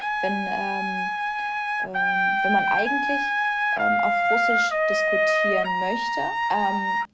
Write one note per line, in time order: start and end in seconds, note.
0.00 1.87 G#5
1.93 2.84 G5
2.84 3.78 G#5
3.78 4.70 F5
4.70 5.64 D#5
5.65 7.05 A#5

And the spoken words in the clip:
wenn, ähm, ähm, wenn man eigentlich ähm, auf Russisch diskutieren möchte, ähm,